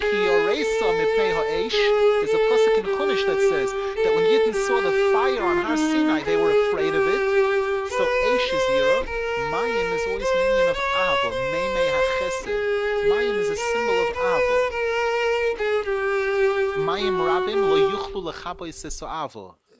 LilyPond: \new Staff \with { instrumentName = "violin" } { \time 4/4 \tempo 4 = 106 gis'4 a'2 gis'4 | a'4 g'2 a'4 | g'4. f'8 dis'4 gis'4 | g'2 b'4 c''4 |
ais'2 c''4 cis''4 | c''2 gis'2 | ais'4 b'4 ais'4. gis'8 | g'2 fis'4 g'4 | }